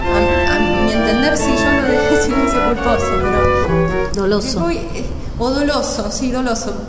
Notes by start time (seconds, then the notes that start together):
0.00 F4 C5 A5
0.27 E4
0.46 D4 D5
0.72 C4
0.93 A#3 E4 G5
1.19 D4
1.37 A3 E4 C#5 A5
1.82 D4 A4 F#5
2.29 C#4 E4 A#4 E5
2.51 B3 D4 B4
2.73 A#3 C#4 C#5 F#5
2.98 F#4 E5
3.18 B3 B4 D5
3.66 E3 G4 C#5
3.88 F#3 F#4 A#4